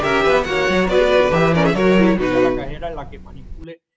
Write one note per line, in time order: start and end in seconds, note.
0.00 0.26 C#4
0.00 0.43 G4
0.00 0.23 A#4
0.00 0.43 E5
0.23 0.47 B3
0.23 0.44 B4
0.43 0.68 A#3
0.43 1.31 F#4
0.43 0.90 C#5
0.43 0.86 F#5
0.69 0.87 F#3
0.87 1.31 B3
0.87 1.53 B4
0.87 1.31 D5
1.31 1.74 E3
1.31 1.53 G4
1.31 1.54 E5
1.53 1.76 C#4
1.53 1.64 A#4
1.53 1.65 D5
1.64 1.74 G#4
1.64 1.75 E5
1.74 2.17 F#3
1.74 1.97 F#4
1.74 2.17 A#4
1.74 2.18 C#5
1.98 2.18 E4
2.18 2.61 B2
2.18 2.61 D#4
2.18 2.61 F#4
2.18 2.64 B4